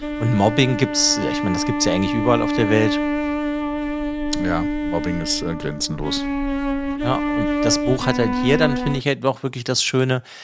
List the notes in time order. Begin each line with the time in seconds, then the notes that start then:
0.00 D4
6.03 C#4
6.99 D4
7.99 B3